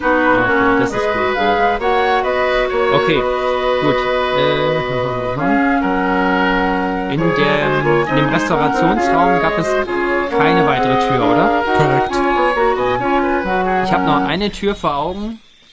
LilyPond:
<<
  \new Staff \with { instrumentName = "flute" } { \time 4/4 \tempo 4 = 134 b'4 cis''4 dis''4 f''4 | fis''4 dis''4 cis''4 dis''4~ | dis''1 | f''4 fis''2. |
gis''2. fis''4 | f''4 dis''4 cis''4 fis''4~ | fis''4 f''4 fis''4 gis''4 | ais''8 gis''4. fis''2 | }
  \new Staff \with { instrumentName = "oboe" } { \time 4/4 fis'2 b'2 | cis''4 b'4 cis''4 b'4~ | b'1 | gis'4 ais'2. |
cis''4 c''8 cis''8 dis''8 c''8 ais'4 | gis'8 cis''4 c''8 gis'4 cis''4 | dis''4 ais'2 cis''4~ | cis''8 dis''8 cis''8 b'4 gis'8 ais'4 | }
  \new Staff \with { instrumentName = "clarinet" } { \time 4/4 dis'4 cis'4 gis'8 fis'8 gis'4 | fis'1~ | fis'1 | cis'1 |
gis'4 fis'8 f'8 dis'4 cis'8 dis'8 | f'16 fis'16 gis'4 fis'8 f'4 cis'4 | gis'2 fis'4 f'4 | fis'4 f'4 fis'4 cis'4 | }
  \new Staff \with { instrumentName = "bassoon" } { \time 4/4 b4 ais4 gis4 g,8 gis8 | ais4 b4 ais4 b4~ | b1 | cis'4 fis2. |
f8 fis8 gis8 ais8 c'8 gis8 ais8 c'8 | cis'4 gis4 cis4 ais4 | c'4 d'4 dis'4 cis'8 b8 | ais8 b8 cis'4 fis2 | }
>>